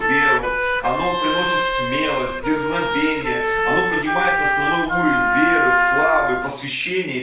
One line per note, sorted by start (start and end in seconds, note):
0.00 0.40 A4
0.42 0.83 B4
0.83 2.43 C5
2.43 3.24 A#4
3.24 4.05 A4
4.05 4.86 G4
4.89 6.50 F4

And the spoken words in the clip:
веру, оно приносит смелость, дерзновение, оно поднимает на основной уровень веры, славы, посвящения